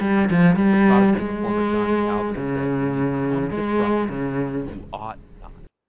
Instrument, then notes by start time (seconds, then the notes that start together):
cello
0.00 G3
0.30 F3
0.56 G3
1.18 G#3
2.36 C#3
3.50 G#3
4.09 C#3